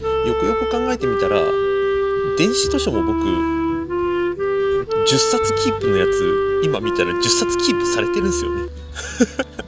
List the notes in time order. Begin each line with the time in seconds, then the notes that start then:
0.00 A4
0.99 G4
2.90 E4
3.86 F4
4.35 G4
4.87 A4
5.80 G4
6.80 F4